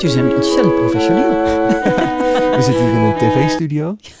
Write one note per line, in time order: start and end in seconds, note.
0.00 0.45 C#4
0.00 1.81 E4
0.00 0.92 G#4
0.00 0.93 C#5
0.48 0.93 B3
0.92 1.81 A3
0.92 1.81 C#5
0.92 2.72 F#5
1.81 2.70 B3
1.81 2.71 D#4
1.81 3.59 B4
2.70 3.59 E3
2.70 3.15 E4
2.70 3.59 G#5
3.15 3.59 D#4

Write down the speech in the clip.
Je zijn ontzettend professioneel. We zitten hier in een tv-studio.